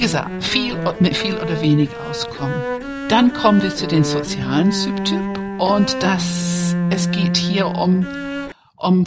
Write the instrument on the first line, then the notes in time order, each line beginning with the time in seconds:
cello
0.00 E3
0.24 F#3
0.45 G#3
0.72 E3
0.94 A3
1.86 A#3
2.36 B3
2.81 C#4
3.29 D4
3.79 D3
4.24 G3
5.67 C4
6.15 F3
8.02 C#4